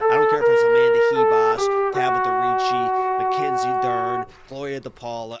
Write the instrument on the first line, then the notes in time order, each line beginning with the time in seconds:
trombone
0.00 A4
0.40 A#4
1.15 A4
1.57 G4
1.94 F#4